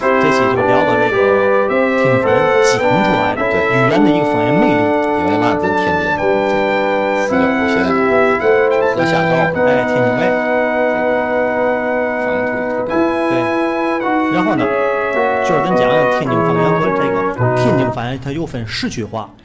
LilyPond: <<
  \new Staff \with { instrumentName = "trumpet" } { \time 4/4 \tempo 4 = 107 c''4 d''2 e''4 | fis''4 g''4 e''4 fis''4~ | fis''2 a''4 g''4~ | g''4 fis''4 e''4 fis''8 g''16 a''16 |
g''4 fis''2.~ | fis''2. gis''4~ | gis''4 fis''4 e''2 | dis''4 cis''2 b'4 | }
  \new Staff \with { instrumentName = "horn" } { \time 4/4 g'4. a'8 b'4 c''4~ | c''4 b'4 a'2~ | a'2. b'4~ | b'4. a'8 g'4 c''4 |
b'1~ | b'1~ | b'2 cis''2 | b'4 gis'4 ais'4 fis'4 | }
  \new Staff \with { instrumentName = "trombone" } { \time 4/4 e'4 d'4 g'2 | a'4 d'4 e'4 d'4~ | d'1~ | d'4 e'2.~ |
e'4 dis'2.~ | dis'2. e'4~ | e'4 fis'4 gis'4 fis'4~ | fis'4 e'8 dis'8 cis'4 dis'4 | }
  \new Staff \with { instrumentName = "tuba" } { \time 4/4 c'4 b4 g4 c'4 | b8 a8 b4 cis'4 d'4~ | d'2 fis4 g4~ | g4 c'4. b8 a4 |
e4 b2.~ | b2. e'4~ | e'4 dis'4 cis'4 ais4 | b4 e4 fis4 b,4 | }
>>